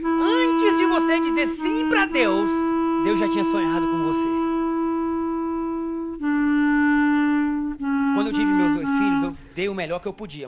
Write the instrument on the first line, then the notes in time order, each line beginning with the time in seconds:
clarinet
0.00 E4
1.55 D#4
2.08 E4
6.19 D4
7.79 C#4
8.29 D4
8.79 C#4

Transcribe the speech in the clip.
antes de você dizer sim para Deus, Deus já tinha sonhado com você. Quando eu tive meus dois filhos, eu dei o melhor que eu podia.